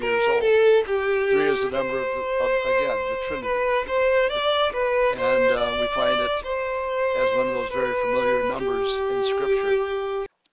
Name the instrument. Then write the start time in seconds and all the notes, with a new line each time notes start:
violin
0.01 A#4
0.41 A4
0.86 G4
1.72 C5
3.42 B4
3.87 C5
4.29 D5
4.73 B4
5.17 C5
5.56 D5
6.43 C5
7.69 B4
8.59 G4